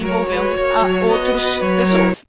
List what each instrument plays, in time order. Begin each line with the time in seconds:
0.00 cello F#3, viola F#4, violin A#4 C#5
0.29 cello G#3, violin B4
0.56 cello A#3, violin C#5
0.80 cello F#3
1.07 cello B3, violin D#5
1.33 violin B4
1.61 cello F#3, violin C#5
1.87 viola E4, violin A#4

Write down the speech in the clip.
envolvendo a outras pessoas.